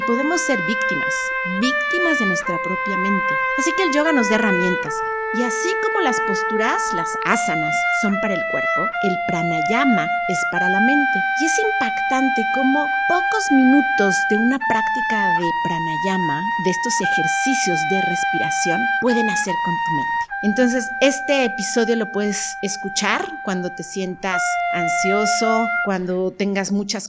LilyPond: \new Staff \with { instrumentName = "trumpet" } { \time 4/4 \tempo 4 = 74 c''2 d''4 c''4~ | c''4 b'4 a'2~ | a'4 f''4 e''4 f''4~ | f''4 g''2.~ |
g''2 a''4 ais''4~ | ais''4 g''2~ g''8 gis''8 | ais''4 g''2.~ | g''2 f''2 | }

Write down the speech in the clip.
podemos ser víctimas, víctimas de nuestra propia mente. Así que el yoga nos da herramientas y así como las posturas, las asanas, son para el cuerpo, el pranayama es para la mente. Y es impactante cómo pocos minutos de una práctica de pranayama, de estos ejercicios de respiración, pueden hacer con tu mente. Entonces, este episodio lo puedes escuchar cuando te sientas ansioso, cuando tengas muchas